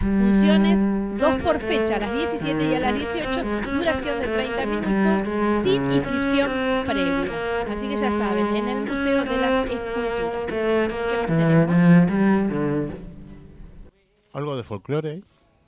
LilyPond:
\new Staff \with { instrumentName = "cello" } { \time 4/4 \tempo 4 = 149 g2. c'8 ais8 | a4 ais4 dis4 gis8 ais8 | c'8 gis8 cis'8 c'8 ais8 a8 ais8 gis8 | g4 gis4 cis4 cis'4 |
c'4 cis'4 ais4 gis4~ | gis2 cis'4 c'4 | ais2 a4 ais4 | e4 f4 g4 d4 | }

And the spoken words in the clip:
Funciones dos por fecha, a las 17 y a las 18, duración de 30 minutos, sin inscripción previa. Así que ya saben, en el Museo de las Esculturas. ¿Qué más tenemos? ¿Algo de folclore?